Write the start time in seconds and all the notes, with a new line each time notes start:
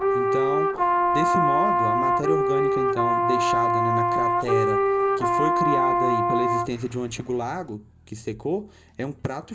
0.00 G4
0.77 F4
2.23 G4
2.96 F4
4.47 G4
5.21 F4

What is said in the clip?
Então, desse modo, a matéria orgânica, então, deixada né, na cratera, que foi criada aí pela existência de um antigo lago, que secou, é um prato